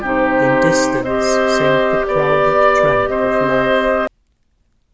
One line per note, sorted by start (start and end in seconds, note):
0.00 1.00 C3
0.00 1.04 D#4
0.00 1.02 G4
0.07 1.03 C5
1.00 2.02 C4
1.00 4.07 G4
1.00 2.06 C5
1.00 2.05 D#5
2.05 3.08 B3
2.05 3.06 D5
2.05 3.09 D5
3.06 4.07 C4
3.06 4.07 C5
3.06 4.07 D#5